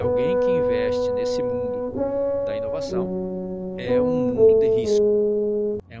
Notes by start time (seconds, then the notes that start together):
0.00 B3
1.95 C#4
2.89 F#3
3.87 B3
4.35 A3
4.83 G#3